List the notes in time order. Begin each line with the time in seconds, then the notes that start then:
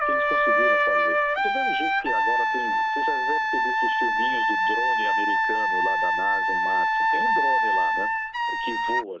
0.00 D5
1.35 G5
2.04 A5
8.33 A#5